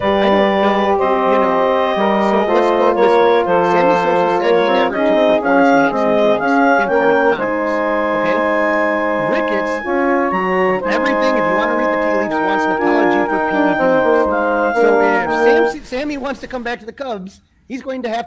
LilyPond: <<
  \new Staff \with { instrumentName = "clarinet" } { \time 4/4 \tempo 4 = 122 d''2 dis''2~ | dis''2 cis''4 c''4~ | c''4 cis''4 dis''4 f''4 | dis''4 f''4 g''4 gis''4~ |
gis''1~ | gis''4 ais''4 gis''2~ | gis''4 g''4 gis''4 g''4~ | g''4 f''2 g''4 | }
  \new Staff \with { instrumentName = "saxophone" } { \time 4/4 b'2 c''2 | ais'4 c''4 ais'4 a'4~ | a'4 ais'4 gis'2~ | gis'2 ais'4 c''4~ |
c''1 | cis''2 c''2~ | c''4 ais'2. | c''2 ais'2 | }
  \new Staff \with { instrumentName = "horn" } { \time 4/4 g'1~ | g'4 f'2.~ | f'2 dis'4 cis'4 | gis4 cis'2 dis'4~ |
dis'1 | f'4 fis'4 dis'2~ | dis'2 f'4 dis'4~ | dis'2 d'4 ais4 | }
  \new Staff \with { instrumentName = "bassoon" } { \time 4/4 g2 c'2 | g4 a4 ais4 f4~ | f4 ais8 c'8 cis'8 c'8 cis'4 | c'4 cis'4 ais4 gis4~ |
gis1 | cis'4 fis4 gis2~ | gis4 dis'4 d'4 dis'8 d'8 | c'8 ais8 gis4 ais4 dis4 | }
>>